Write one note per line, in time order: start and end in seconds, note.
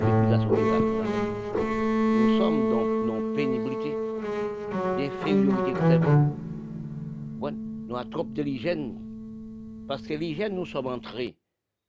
0.00 0.51 A2
0.55 1.03 A3
1.03 1.55 G#3
1.58 4.23 A3
4.23 4.72 G#3
4.72 5.23 F#3
5.26 5.51 G3
5.51 5.76 F#3
5.78 6.04 E3
6.05 6.28 D3
6.28 11.27 A3